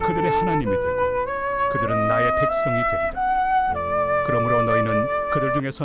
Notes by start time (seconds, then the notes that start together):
0.00 A4
0.64 B4
1.26 C#5
1.87 D#5
2.49 E5
3.13 F#5
3.74 D5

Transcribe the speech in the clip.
그들의 하나님이 되고 그들은 나의 백성이 되리라. 그러므로 너희는 그들 중에서